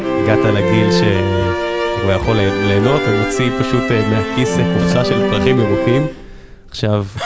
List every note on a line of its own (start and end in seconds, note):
0.00 0.56 C3
0.00 0.57 E4
0.00 0.58 G4
0.00 1.12 C5
0.58 1.13 F3
0.58 2.26 F4
0.58 1.11 A4
1.11 2.23 A#3
1.11 2.22 A#4
1.11 2.23 D5
2.23 3.33 B3
2.23 3.36 D4
2.23 3.90 G4
2.23 2.78 G5
2.82 3.33 F5
3.33 3.88 C4
3.33 5.00 C4
3.33 4.45 E5
3.92 4.48 A3
3.92 4.98 A4
4.45 5.03 F3
4.45 5.56 D5
4.98 5.58 G3
4.98 5.55 B3
4.98 6.09 G4
5.56 6.13 C3
5.56 6.11 E4
5.56 6.12 C5